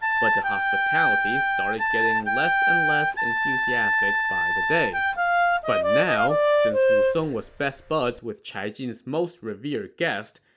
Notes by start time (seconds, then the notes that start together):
0.00 A5
0.43 G5
1.77 A5
2.24 G5
3.14 A5
4.92 G5
5.15 F5
5.62 D#5
5.82 D5
6.06 D#5
6.16 F5
6.28 D5
6.71 C5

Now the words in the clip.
but the hospitality started getting less and less enthusiastic by the day. But now, since Wu Song was best buds with Chai Jin's most revered guest,